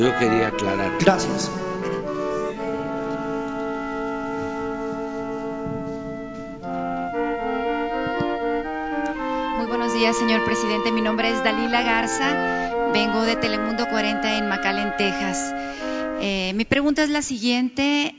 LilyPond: <<
  \new Staff \with { instrumentName = "flute" } { \time 4/4 \tempo 4 = 118 e''4 b'4 cis''2 | d''4 e''2.~ | e''1~ | e''4 f''2.~ |
f''4 g''4 a''4 ais''4~ | ais''2 g''2 | f''2 dis''4 f''4~ | f''2. dis''4 | }
  \new Staff \with { instrumentName = "oboe" } { \time 4/4 gis'8 a'8 b'8 gis'8 a'2~ | a'1~ | a'1~ | a'2 ais'2~ |
ais'2 c''4 d''4~ | d''2 c''4 ais'8 a'8~ | a'4 ais'4~ ais'16 gis'4.~ gis'16~ | gis'1 | }
  \new Staff \with { instrumentName = "clarinet" } { \time 4/4 b4 e'2 fis'8 g'8 | fis'4 cis'2.~ | cis'1~ | cis'4 c'4 d'8 c'8 d'8 dis'8 |
f'8 d'8 dis'2 f'4~ | f'2~ f'8 d'8 e'4 | c'4 cis'4 dis'4 cis'4~ | cis'2. dis'4 | }
  \new Staff \with { instrumentName = "bassoon" } { \time 4/4 e8 fis8 gis8 e8 a8 g8 fis8 e8 | d4 a2.~ | a1~ | a4 f4 ais8 a8 ais8 c'8 |
d'8 ais8 dis'8 d'8 c'4 ais4~ | ais2 c'4 c4 | f4 ais4 c'4 cis'4 | cis4 cis'2 c'4 | }
>>